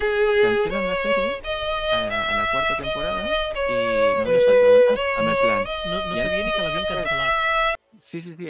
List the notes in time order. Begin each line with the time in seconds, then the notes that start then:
0.00 G#4
0.69 C#5
1.44 D#5
2.10 E5
2.83 D#5
3.54 C#5
4.25 B4
4.95 C#5
5.65 D#5
7.05 E5